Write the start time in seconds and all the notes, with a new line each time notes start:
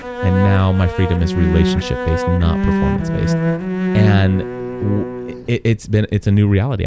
0.00 B3
0.59 A#3
1.19 F#3
1.79 B3
2.42 G3
2.99 E3
3.59 F#3
4.21 B2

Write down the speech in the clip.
And now my freedom is relationship based, not performance based. And it, it's been it's a new reality.